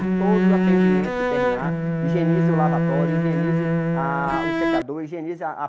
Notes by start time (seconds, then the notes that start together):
0.00 F#3
1.04 B3
1.61 E3
4.29 E4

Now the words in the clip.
todo o atendimento que terminar, higienize o lavatório, higienize a, o secador, higienize a, a,